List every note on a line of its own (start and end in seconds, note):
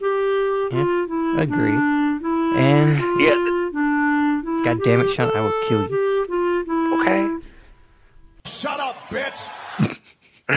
0.00 0.71 G4
0.71 1.07 F4
1.07 1.44 E4
1.48 2.20 D4
2.20 2.94 E4
2.97 3.71 F4
3.71 4.42 D4
4.42 4.77 E4
4.77 5.14 G4
5.17 5.89 A4
5.89 6.26 G4
6.27 6.64 F4
6.65 7.39 E4